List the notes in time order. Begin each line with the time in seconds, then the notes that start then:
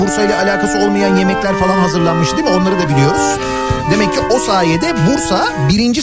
0.00 D4 A4 F#5
0.97 A#3 A#4 G5
1.21 A3 C5
1.43 G3 G4 D5 A#5
1.91 C4 D#5 A5
2.41 D4 F#4 D5
2.65 D#4 C5
2.89 G4 A#4 G5
3.13 D4
3.36 C4 D#5 A5
3.83 D4 F#4 D5
4.07 C5
4.30 D#4 B4 A#5
4.78 E4 G#5
5.48 D#4 F#4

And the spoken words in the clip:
Bursa ile alakası olmayan yemekler falan hazırlanmıştı değil mi? Onları da biliyoruz. Demek ki o sayede Bursa birinci